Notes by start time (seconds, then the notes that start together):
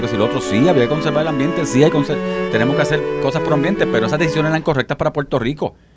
0.00 B3 D4 F#4 D5
0.42 A3 C#4
0.83 G#3 B3 E4
1.24 A3 C#4 C#5
1.66 G#3 B4
2.05 F#3 F#4 A4 C#5
2.49 E3 D5
2.89 D3 B4
3.32 E3 E4 G#4
3.73 F#3 F#4 A4
4.15 G#3 D4 B4